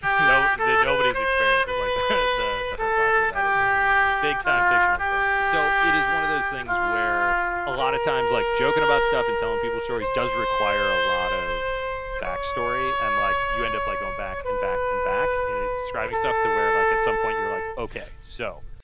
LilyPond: \new Staff \with { instrumentName = "oboe" } { \time 4/4 \tempo 4 = 108 g'4 a'8 b'8 c''4 b'4~ | b'4 a'4 g'2 | f'4 g'2. | f'2 ais'2~ |
ais'2 c''2~ | c''2 cis''2~ | cis''2 b'2~ | b'4 a'2. | }